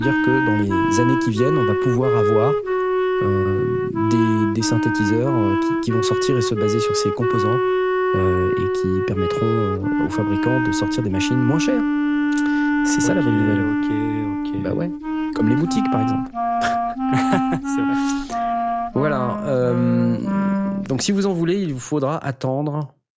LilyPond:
\new Staff \with { instrumentName = "clarinet" } { \time 4/4 \tempo 4 = 92 dis'4 e'4 fis'4 gis'4 | fis'2 e'4 dis'4 | e'4 fis'4 gis'4 fis'4~ | fis'2 gis'4 d'8 dis'8~ |
dis'4 d'2.~ | d'2. dis'8 d'8 | c'4 ais4 c'4 cis'4 | ais4 gis4 f4 g4 | }